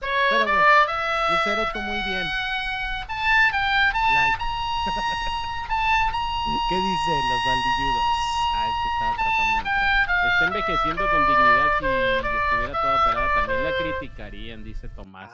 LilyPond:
\new Staff \with { instrumentName = "oboe" } { \time 4/4 \tempo 4 = 137 cis''4 d''4 e''2 | fis''2. a''4 | g''4 a''4 ais''2~ | ais''4 a''4 ais''2~ |
ais''1~ | ais''4 a''4 g''4 f''4 | e''4 d''2 c''4 | d''4 e''4 d''8. c''4~ c''16 | }